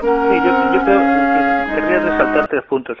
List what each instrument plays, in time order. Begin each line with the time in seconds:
0.00 bassoon A#3, clarinet C#4, oboe A#4, flute F#5
0.44 bassoon C4
0.84 bassoon C#4, oboe G#4, flute F5
1.64 bassoon G#3, clarinet D#4, flute D#5
2.07 oboe F#4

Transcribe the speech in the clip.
Sí, yo, yo creo que querría resaltar tres puntos.